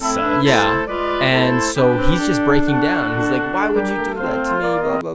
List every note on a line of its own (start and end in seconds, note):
0.00 0.41 A2
0.00 0.20 C4
0.00 0.44 E4
0.00 0.19 A4
0.20 0.42 D4
0.20 0.45 B4
0.42 0.87 A3
0.42 0.86 E4
0.42 0.87 A4
0.42 0.86 C5
0.86 1.28 G#3
0.86 1.31 F4
0.86 1.31 B4
0.86 1.30 D5
1.28 1.72 A3
1.28 1.74 E4
1.28 1.74 A4
1.28 1.74 C5
1.74 1.97 B3
1.74 4.16 D4
1.74 2.62 G4
1.74 2.17 B4
1.97 2.17 C4
2.17 3.04 D4
2.17 3.71 A4
2.65 3.74 F#4
3.04 3.70 D3
3.71 3.95 G3
3.71 4.15 G4
3.71 4.15 A#4
3.95 4.60 A3
4.15 4.59 C4
4.15 5.01 F4
4.15 4.61 C5
4.59 4.81 A#3
4.59 5.01 A#3
4.59 4.81 D5
4.81 5.01 C4
4.81 5.01 D#5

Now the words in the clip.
sucks. yeah and so he's just breaking down. He's like why would you do that to me? Blah blah